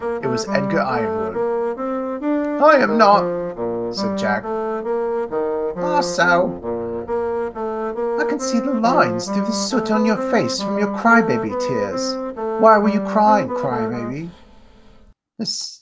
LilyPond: \new Staff \with { instrumentName = "bassoon" } { \time 4/4 \tempo 4 = 136 ais8 a8 g4 a4 ais4 | c'4 d'4 dis'8 dis8 f4 | ais,4 g4 a4 ais4 | dis4 f4 f,4 ais,4 |
ais4 a4 ais4 c'4 | f4 g4 a8 b8 c'4 | g4 a4 b4 c'4 | a4 g4 c'8 b8 a8 gis8 | }